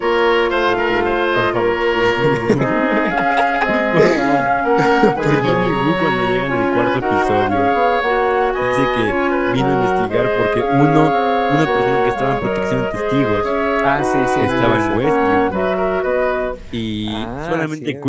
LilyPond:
<<
  \new Staff \with { instrumentName = "flute" } { \time 4/4 \tempo 4 = 116 cis''4 f''4. dis''8 cis''4~ | cis''4 dis''4 f''4 dis''4 | f''4 fis''4 gis''4 ais''4~ | ais''8 gis''4 fis''4 f''4 fis''8~ |
fis''8 gis''2 fis''4 dis''8~ | dis''8 f''2 fis''4 f''8 | dis''2 e''4 fis''4 | gis''4 fis''4 e''4 dis''4 | }
  \new Staff \with { instrumentName = "oboe" } { \time 4/4 ais'4 c''8 ais'8 c''4 ais'4~ | ais'4 gis'2.~ | gis'4 ais'4 b'8 cis''4.~ | cis''4 b'8 ais'8 c''8 cis''4.~ |
cis''8 dis''4 cis''8 b'8 ais'4 c''8~ | c''8 cis''2.~ cis''8~ | cis''4 c''4 cis''4 b'4~ | b'4 cis''4 b'8 ais'8 b'4 | }
  \new Staff \with { instrumentName = "clarinet" } { \time 4/4 f'1~ | f'4 dis'4 cis'4 gis4 | cis'2 gis'4. fis'8~ | fis'8 f'4 fis'4 gis'4 fis'8~ |
fis'4. f'4 fis'4 gis'8~ | gis'2~ gis'8 fis'4 gis'8 | ais'4 gis'2 fis'4 | e'4 cis'4 fis'2 | }
  \new Staff \with { instrumentName = "bassoon" } { \time 4/4 ais4 a2 ais4~ | ais4 c'4 cis'4 c'4 | cis'4 ais4 gis8 f8 fis4~ | fis8 cis'4 dis'4 cis'8 b8 ais8~ |
ais8 b4 cis'4 fis4 gis8~ | gis8 cis'4 c'4 ais4 gis8 | fis4 gis4 cis'4 dis'4 | e'4 ais4 fis4 b4 | }
>>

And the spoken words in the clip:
Porque por favor. Jimmy Woo- Por favor. Porque Por Jimmy. Woo cuando llega en el cuarto episodio dice que vino a investigar porque uno, una persona que estaba en protección de testigos Ah, sí, sí. estaba en. Westview, güey. Y Ah, solamente cierto.